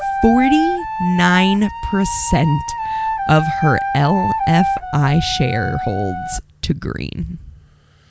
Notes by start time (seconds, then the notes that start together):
0.00 G5
0.76 A5
1.60 A#5
2.78 A5
3.17 G5
4.00 A5
4.39 G5
4.80 F#5